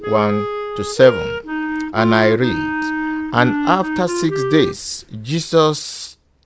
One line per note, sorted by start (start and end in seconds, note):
0.00 0.94 G#4
0.96 1.43 A#4
1.43 1.91 D#4
1.93 2.38 F4
2.38 3.33 D#4
3.34 3.78 D4
3.78 4.02 D#4
4.04 4.27 F4
4.27 4.74 G4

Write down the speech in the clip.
1 to 7. And I read, And after six days, Jesus